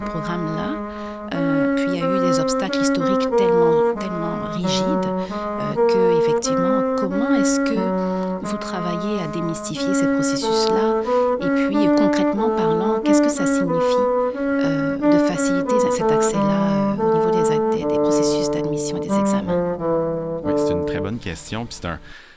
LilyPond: \new Staff \with { instrumentName = "bassoon" } { \time 4/4 \tempo 4 = 91 gis2 cis'4 c'4 | cis'8 c'8 ais4 gis4 fis4 | gis8. ais4 c'4 cis'4 fis16~ | fis8. gis2 cis'4 a16~ |
a8. b8 cis'8 d'4 a4 d'16~ | d'16 cis'8 b4 cis'4 d'8 cis'8 b16~ | b16 a8 g4 a4~ a16 d4~ | d4 g8 f8 e4 d4 | }